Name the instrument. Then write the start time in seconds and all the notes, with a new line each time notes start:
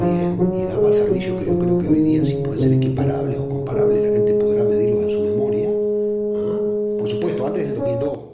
tuba
0.00 F3
0.39 F#3
0.75 G#3
1.08 F#3
1.47 F3
1.86 D#3
2.20 C#3
2.59 C3
2.97 C#3
3.71 G#3
7.77 C#4